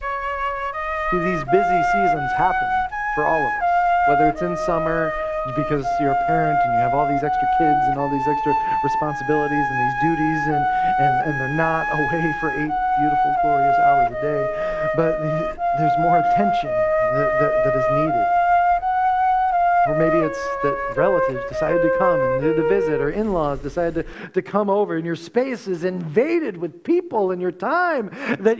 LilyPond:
\new Staff \with { instrumentName = "flute" } { \time 4/4 \tempo 4 = 83 cis''4 dis''4 f''4 fis''4 | gis''4 f''4 dis''2 | f''2 fis''4 a''4~ | a''8 gis''2 fis''4 gis''8~ |
gis''4. fis''4 f''4 dis''8~ | dis''4. f''4. dis''4~ | dis''4 f''4 fis''4 f''8 dis''8 | cis''4 c''8 cis''16 dis''16 c''4 ais'4 | }